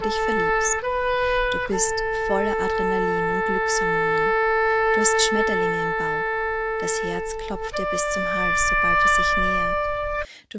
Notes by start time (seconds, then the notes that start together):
0.00 A4
0.82 B4
1.71 A4
7.72 D5